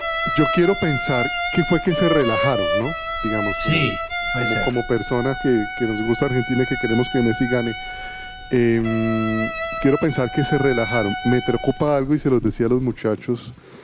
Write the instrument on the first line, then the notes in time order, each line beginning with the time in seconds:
violin
0.00 E5
0.61 F5
1.90 D5
2.21 C#5
2.50 D5
2.84 E5
4.09 F5
4.72 F#5
8.83 E5
10.07 F#5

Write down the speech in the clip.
yo quiero pensar que fue que se relajaron, ¿no? Digamos, como, Sí, puede como, ser. como persona que, que nos gusta Argentina y que queremos que Messi gane. Em, quiero pensar que se relajaron. Me preocupa algo y se los decía a los muchachos